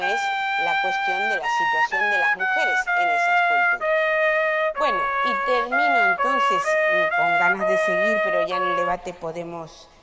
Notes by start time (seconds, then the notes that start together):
0.00 G5
1.42 A#5
1.90 G#5
2.38 F#5
2.86 F5
3.80 D#5
4.75 C#5
5.70 F5
6.17 C#5
6.64 D#5
7.10 F5
7.59 D#5
8.50 C#5